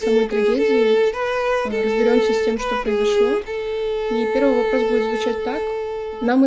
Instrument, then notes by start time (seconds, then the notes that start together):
violin
0.00 A4
0.30 G#4
0.57 A4
1.12 B4
1.70 A4
2.57 B4
2.85 G#4
3.45 A4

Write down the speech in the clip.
самой трагедии, а, разберемся с тем, что произошло. И первый вопрос будет звучать так. Нам